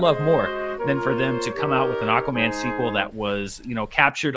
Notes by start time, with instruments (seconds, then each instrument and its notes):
0.00 bassoon G#3, clarinet G#4, oboe C5, flute D#5
0.42 clarinet F#4
0.77 bassoon A#3, clarinet F4, oboe A#4, flute C#5
1.16 oboe C5
1.52 bassoon D#3, clarinet G4, oboe A#4
2.30 bassoon G#3, clarinet D#4, oboe G#4, flute C5